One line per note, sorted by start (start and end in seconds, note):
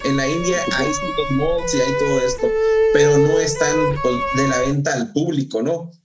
0.00 1.57 C#5
1.58 2.36 B4
2.38 3.55 A4
3.55 3.94 B4
3.95 4.72 C#5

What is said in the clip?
En la India hay ciertos mods y hay todo esto, pero no están pues, de la venta al público, ¿no?